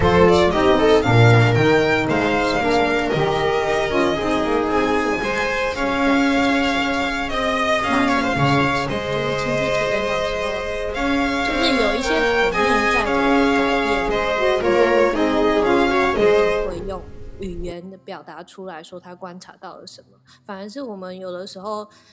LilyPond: <<
  \new Staff \with { instrumentName = "violin" } { \time 4/4 \tempo 4 = 115 c''8 d''8 dis''4 f''4 g''4 | f''2 dis''2~ | dis''4 gis''2 f''4~ | f''2 dis''4 f''4~ |
f''4 dis''2.~ | dis''4 f''2 g''4 | gis''4 f''2 dis''4 | cis''4 dis''4 f''4 dis''4 | }
  \new Staff \with { instrumentName = "viola" } { \time 4/4 a'4 g'8 a'8 ais'2 | c''4 ais'2. | gis'2 c''4 cis''4~ | cis''2 dis''4. cis''16 c''16 |
cis''4 c''2.~ | c''4 cis''2. | dis''4 cis''2 c''4 | ais'4 gis'4. cis''8 c''4 | }
  \new Staff \with { instrumentName = "saxophone" } { \time 4/4 f'4 dis'4 d'4 dis'4~ | dis'4 d'4 g'4. f'8 | dis'2 gis'2~ | gis'1~ |
gis'1~ | gis'2. ais'4 | gis'2.~ gis'8 fis'8 | f'4 dis'4 f'8 fis'8 gis'4 | }
  \new Staff \with { instrumentName = "double bass" } { \time 4/4 f4 c'4 ais,4 dis4 | gis4 ais4 dis4 dis'8 cis'8 | c'8 ais8 c'4 gis4 cis'4~ | cis'2 c'4 cis'4 |
cis4 gis2.~ | gis4 cis'4 c'4~ c'16 ais8. | c'4 cis'2 gis4 | ais4 c'4 cis'4 gis4 | }
>>